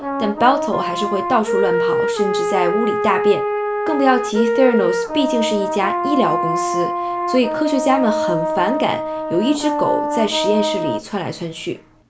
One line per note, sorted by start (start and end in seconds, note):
0.00 0.35 C#4
0.35 0.71 D#4
0.71 1.43 F4
1.45 2.16 A#4
2.16 4.33 G#4
4.34 5.06 A#4
5.08 5.80 D#4
5.80 7.42 F4
7.42 9.58 D#4
9.59 10.30 D4
10.30 11.02 D#4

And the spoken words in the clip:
但 Balto 还是会到处乱跑，甚至在屋里大便。更不要提 Theranos 毕竟是一家医疗公司，所以科学家们很反感有一只狗在实验室里窜来窜去。